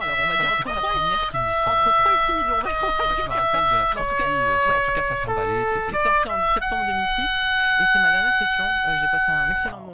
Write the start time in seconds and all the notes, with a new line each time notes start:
0.00 E5
0.66 D#5
1.32 E5
2.64 D#5
3.29 E5
3.95 C#5
5.27 A4
5.92 D5
6.28 E5
6.60 F#5